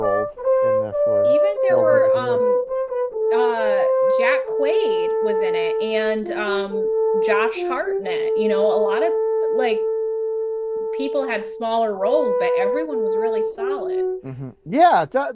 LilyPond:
\new Staff \with { instrumentName = "horn" } { \time 4/4 \tempo 4 = 135 d''8. b'16 c''4 d''4. c''8~ | c''4 b'4 c''8 b'8 a'4 | c''2 a'2~ | a'2 f'8 g'8 a'4~ |
a'4 f'8 g'8 a'2~ | a'1~ | a'2. b'4~ | b'4 a'4. g'8 fis'4 | }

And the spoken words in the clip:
roles in this were Even there were really um uh Jack Quaid was in it and um Josh Hartnett, you know, a lot of like people had smaller roles, but everyone was really solid. Mhm. Yeah,